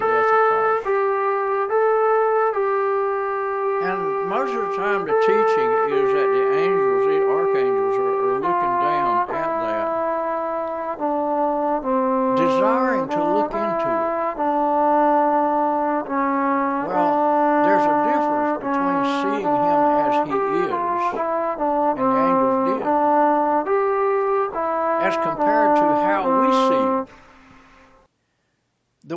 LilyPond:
\new Staff \with { instrumentName = "trombone" } { \time 4/4 \tempo 4 = 71 a'4 g'4 a'4 g'4~ | g'2 a'4 g'4~ | g'2 f'4 e'4~ | e'4 d'4 c'4. d'8 |
e'4 d'2 cis'4 | d'2 cis'4 d'4 | g'8 f'8 e'8 d'8 c'4 d'4 | g'4 e'4 d'4 c'4 | }